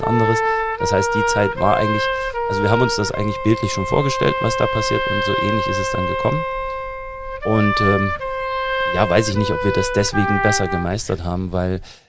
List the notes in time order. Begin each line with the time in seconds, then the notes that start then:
0.00 A4
0.78 A#4
1.55 C5
2.33 A#4
3.13 C5
7.41 D5
8.19 C5
9.34 B4
10.12 G4